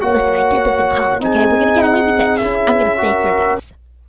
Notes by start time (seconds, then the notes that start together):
0.00 A#3 F#4 C#5 F#5
1.20 C4 D#4 G#4 G#5
1.81 F#5
2.37 C#4 E4 E5
2.97 F#4 A#4